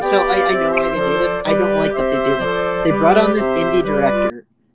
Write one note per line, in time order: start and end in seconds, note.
0.00 0.48 B3
0.00 0.95 G4
0.00 0.71 D5
0.00 0.25 G5
0.26 0.48 F5
0.48 0.94 C4
0.48 0.96 E5
0.71 1.43 C5
0.94 1.42 F3
0.94 1.43 A4
0.94 1.93 D5
1.45 1.93 G3
1.45 2.41 G4
1.45 1.93 B4
1.93 2.39 C4
1.93 2.88 C5
1.93 2.39 E5
2.39 2.87 F3
2.39 2.89 A4
2.39 3.35 D5
2.87 3.35 G3
2.87 4.09 G4
2.87 3.35 B4
3.35 3.84 C3
3.35 3.83 C5
3.35 3.84 E5
3.83 4.30 G3
3.83 4.30 B4
3.83 4.30 D5
4.11 4.30 F4